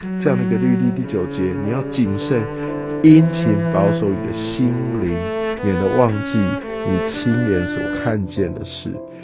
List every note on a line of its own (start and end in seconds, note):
0.02 1.03 F#3
1.03 2.04 C#3
2.04 3.06 D3
3.08 4.05 E3
4.05 5.07 A2
5.08 5.57 A3
5.57 6.08 B3
6.12 6.61 C#4
6.61 7.12 A3
7.12 8.13 D4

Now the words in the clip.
这样的一个律例第九节，你要谨慎。殷勤保守你的心灵，免得忘记你亲眼所看见的事，